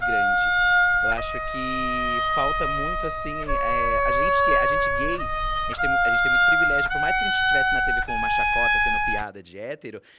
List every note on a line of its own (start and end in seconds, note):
0.00 1.15 F5
1.16 3.46 D#5
3.46 5.18 C#5
5.18 5.75 D#5
5.77 6.89 F5
6.89 8.05 F#5
8.07 9.22 G#5